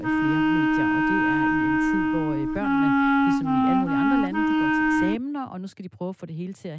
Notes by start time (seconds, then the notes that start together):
0.00 D#4
2.58 C#4
3.42 C4
3.84 C#4
4.31 D#4